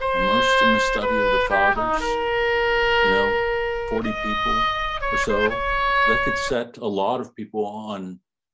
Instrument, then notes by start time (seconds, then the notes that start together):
oboe
0.00 C5
1.01 B4
1.50 G4
1.75 D#4
1.99 A#4
4.03 D#5
5.00 C#5
5.28 C5
5.49 C#5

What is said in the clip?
immersed in the study of the fathers, you know, 40 people or so, that could set a lot of people on